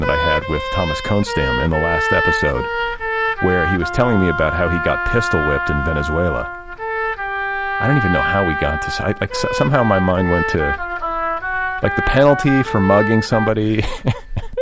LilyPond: \new Staff \with { instrumentName = "oboe" } { \time 4/4 \tempo 4 = 142 b'4 c''2 ais'4 | a'2 ais'4 a'4 | g'4 f'2.~ | f'1 |
a'4 g'2.~ | g'2 b'4 g'4 | a'4 g'8 f'8 e'4 fis'4 | g'4 fis'8 g'8 a'4. g'8 | }